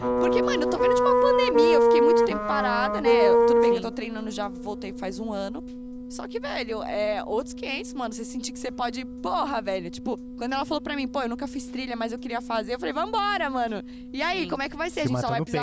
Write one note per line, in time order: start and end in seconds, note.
0.00 0.76 B2
0.76 1.52 B3
1.52 2.28 A#3
2.28 3.03 G#3
3.03 3.77 A#3
3.77 15.17 B3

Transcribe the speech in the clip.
Porque, mano, eu tô vendo de uma pandemia, eu fiquei muito tempo parada, né? Tudo bem que eu Sim. tô treinando, já voltei faz um ano. Só que, velho, é outros 500, mano. Você sentir que você pode. Porra, velho. Tipo, quando ela falou pra mim, pô, eu nunca fiz trilha, mas eu queria fazer, eu falei, vambora, mano. E aí, Sim. como é que vai ser? Se a gente só vai no precisar.